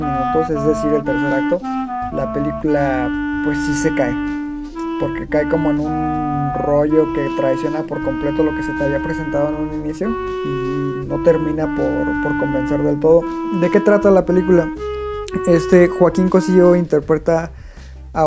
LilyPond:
\new Staff \with { instrumentName = "clarinet" } { \time 4/4 \tempo 4 = 114 b4 a4 d'4 c'8 b8 | a4 d'2.~ | d'4 e'4 d'4 b4~ | b4 e'2 dis'4~ |
dis'2. fis'4~ | fis'4 e'4 d'2~ | d'4 e'2 dis'4 | gis'4 fis'4. e'8 dis'4 | }